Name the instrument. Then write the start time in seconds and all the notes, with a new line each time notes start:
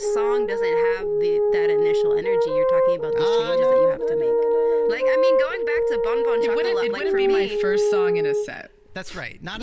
horn
0.00 G#4
0.48 A#4
0.99 G#4
2.23 A#4
2.47 C5
2.99 A#4
3.45 C5
3.98 A#4
4.98 C5
5.50 A#4
6.99 G4
7.48 G#4